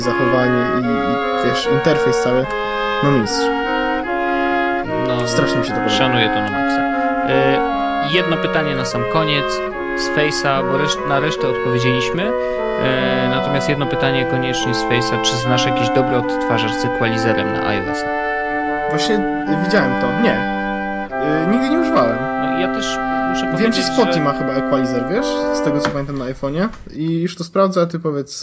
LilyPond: <<
  \new Staff \with { instrumentName = "flute" } { \time 4/4 \tempo 4 = 74 cis''8 dis''8 f''4 fis''4 gis''4 | fis''4 f''4 dis''4 fis''4 | f''4 fis''8 f''8 dis''2 | cis''2. dis''4 |
e''4 g''2 fis''4 | g''2 fis''2 | g''2 e''2~ | e''2. d''4 | }
  \new Staff \with { instrumentName = "oboe" } { \time 4/4 gis'4 cis''2 c''4 | ais'4 gis'4 ais'4 gis'4~ | gis'4 cis''2 c''4 | gis'4 ais'8 b'8 cis''4 b'4~ |
b'2 c''2 | b'4 a'2. | b'2 g'2~ | g'1 | }
  \new Staff \with { instrumentName = "clarinet" } { \time 4/4 f'8 fis'8 gis'4 ais'4 gis'4 | cis'8 dis'8 f'4 fis'8 f'8 dis'4 | cis'2 ais'4 gis'8 fis'8 | f'4 fis'2. |
b4 e'2 d'4~ | d'4 e'4 d'2~ | d'2 c'2~ | c'2. d'4 | }
  \new Staff \with { instrumentName = "bassoon" } { \time 4/4 cis4 cis'8 c'8 ais4 gis4 | ais8 c'8 cis'4 dis'8 cis'8 c'4 | cis'8 c'8 ais8 gis8 fis4 gis4 | cis4 fis8 gis8 ais4 b8 a8 |
g8 fis8 e4 a4 c'4 | b4 c'4 d'4 d4 | g2 c2~ | c2 c'4 b4 | }
>>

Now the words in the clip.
zachowanie, i, i wiesz, interfejs cały, no mistrz. No, Strasznie mi się to podoba. Szanuję to na maksa. Yy, jedno pytanie na sam koniec z Face'a, bo reszt na resztę odpowiedzieliśmy. E, natomiast jedno pytanie koniecznie z Face'a, czy znasz jakiś dobry odtwarzacz z equalizerem na iOS-a? Właśnie widziałem to. Nie. Yy, nigdy nie używałem. No i ja też muszę powiedzieć, Wiem, że Spotify że... ma chyba equalizer, wiesz? Z tego, co pamiętam na iPhone'ie. I już to sprawdzę, a ty powiedz...